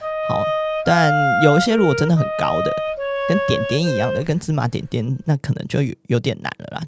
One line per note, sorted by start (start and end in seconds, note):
0.00 0.84 D#5
0.84 1.67 F5
1.67 2.10 A#4
2.15 2.97 D#5
2.97 3.80 C#5
3.80 4.23 C5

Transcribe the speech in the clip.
好，但有一些如果真的很高的，跟点点一样的，跟芝麻点点，那可能就有有点难了啦。